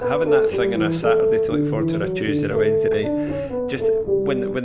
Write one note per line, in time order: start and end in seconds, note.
0.00 0.25 B3
0.25 0.50 A3
0.51 0.74 G3
0.74 0.99 E3
1.02 1.49 A3
1.49 1.74 D3
1.76 2.01 E3
2.01 2.25 F#3
2.25 2.50 D3
2.52 3.03 A3
3.03 3.28 D4
3.29 3.50 C#4
3.50 3.75 B3
3.79 4.04 A3
4.06 4.56 G3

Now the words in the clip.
having that thing on a Saturday to look forward to, or a Tuesday or a Wednesday night just when when